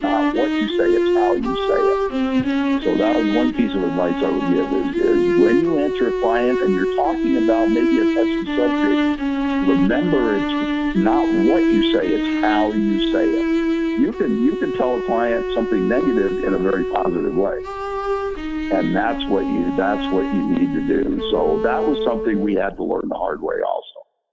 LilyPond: \new Staff \with { instrumentName = "viola" } { \time 4/4 \tempo 4 = 85 d'8 dis'8 f'4 g'4 c'8 cis'8 | dis'4 cis'2 f'4 | fis'2 e'2 | d'4 cis'4 d'4. e'8~ |
e'4 dis'4 e'2 | fis'1~ | fis'4 g'4 dis'4 cis'4~ | cis'2 a2 | }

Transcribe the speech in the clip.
not what you say, it's how you say it. So that was one piece of advice I would give is, is when you answer a client and you're talking about maybe a touchy subject, remember it's not what you say, it's how you say it. You can, you can tell a client something negative in a very positive way and that's what you that's what you need to do so that was something we had to learn the hard way also